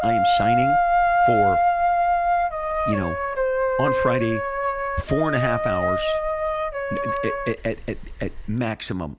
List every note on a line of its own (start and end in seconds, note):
0.00 2.50 F5
2.50 2.92 D#5
2.92 3.35 C#5
3.35 4.18 C5
4.18 5.02 C#5
5.07 6.71 D#5
6.71 7.56 C#5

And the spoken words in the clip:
I am signing for, you know, on Friday, four and a half hours at, at, at, at maximum.